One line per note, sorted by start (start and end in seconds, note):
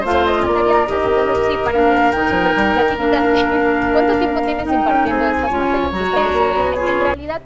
0.00 0.46 A3
0.00 0.86 F4
0.00 0.42 C5
0.00 0.25 F5
0.25 0.45 D#5
0.45 0.88 A#3
0.45 5.08 A#4
0.45 0.87 D5
0.86 1.70 D#3
0.86 1.70 G4
0.86 1.71 D#5
1.70 2.12 A#3
1.70 2.15 D4
1.70 2.11 F5
2.11 2.31 D#3
2.11 2.97 D#4
2.11 2.95 G5
2.31 2.52 F3
2.55 2.76 G3
2.76 2.97 D#3
2.97 4.64 A#3
2.97 4.62 D4
2.97 4.65 F5
4.62 5.46 D#4
4.62 4.85 D#4
4.62 5.05 G5
4.87 5.08 C#4
5.05 5.50 C4
5.05 5.46 G#4
5.05 5.89 G#5
5.46 5.91 C#4
5.46 5.91 F4
5.46 6.71 C#5
5.91 6.12 F#3
5.91 6.76 F#4
5.91 6.73 A#5
6.14 6.32 G#3
6.32 6.53 A#3
6.53 7.14 B3
6.73 7.14 F4
6.73 7.14 G#4
6.73 7.14 C#5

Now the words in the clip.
uso de los materiales, entonces sí, para mí es súper gratificante. ¿Cuánto tiempo tienes impartiendo estas materias, estas eh, disciplinas? En realidad,